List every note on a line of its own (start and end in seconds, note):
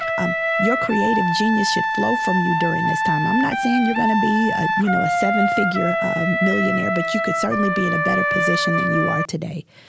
0.00 0.88 E5
0.89 3.51 A5
3.51 3.94 G5
3.94 4.82 A5
4.86 5.74 F5
5.74 7.50 E5
7.50 9.25 D5